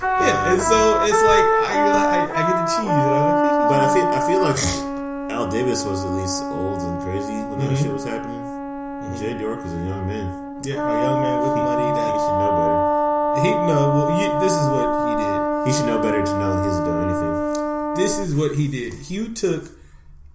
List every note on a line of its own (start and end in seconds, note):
0.01 0.58 F#4
0.59 1.10 E4
1.10 1.67 A4
1.72 2.29 D4
2.30 2.85 E4
2.85 4.57 D4
4.57 10.71 C#4
10.71 18.28 D4